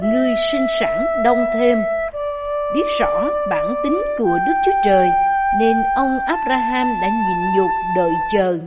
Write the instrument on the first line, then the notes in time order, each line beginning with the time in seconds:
flute
0.00 E5
2.12 D5
4.20 G5
6.30 A5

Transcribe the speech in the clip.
ngươi sinh sản đông thêm. Biết rõ bản tính của Đức Chúa Trời, nên ông Abraham đã nhịn nhục đợi chờ